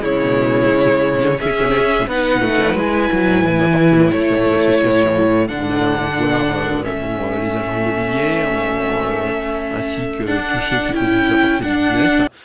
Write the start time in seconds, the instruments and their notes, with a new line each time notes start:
0.00 cello C#3, viola G#3, violin E4 C#5
1.38 viola C#4, cello C#4, violin G#4 E5
2.07 cello B3, viola D#4, violin B4 F#5
2.41 cello A3
2.74 cello G#3, viola E4, violin G#5
3.12 cello F#3
3.43 cello E3
4.11 cello A3, violin A4 C#5
4.82 cello A2
5.48 cello D3, viola D4, violin F#5
6.83 cello A3, viola C#4, violin E5
10.26 viola D4, cello D4, violin F#5
10.91 cello C#4, viola E4, violin G5
11.61 cello D4, viola D4, violin F#5